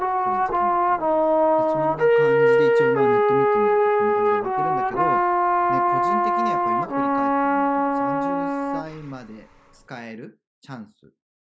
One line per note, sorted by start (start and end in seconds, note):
0.00 0.49 F#4
0.51 0.99 F4
0.99 1.98 D#4
1.99 2.95 A#4
2.95 4.43 G#4
4.44 4.93 F#4
4.95 6.89 F4
6.89 8.85 C#4